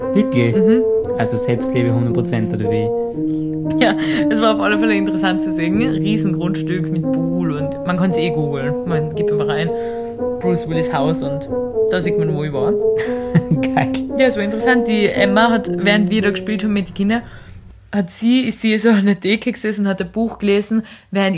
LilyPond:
\new Staff \with { instrumentName = "tuba" } { \time 4/4 \tempo 4 = 115 c'4 a4 b4 c'4 | f4 ais4 dis4 dis'4 | d'4 dis'2 dis4~ | dis4. c'4 cis'4 ais8~ |
ais8 b8 ais8 gis4 ais4 b8 | ais8 b8 c'8 cis'8 b8 a8 gis8 fis8 | gis8 a8 b4 c'4 cis'4 | ais4 b4 f4 fis4 | }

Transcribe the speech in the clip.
wirklich? Mhm. Also Selbstliebe 100% oder wie? Ja, es war auf alle Fälle interessant zu sehen. Riesen Grundstück mit Pool und man kann es eh googeln. Man gibt einfach rein Bruce Willis Haus und da sieht man, wo ich war. Geil. Ja, es war interessant. Die Emma hat, während wir da gespielt haben mit den Kindern, hat sie, ist sie so an der Decke gesessen und hat ein Buch gelesen, während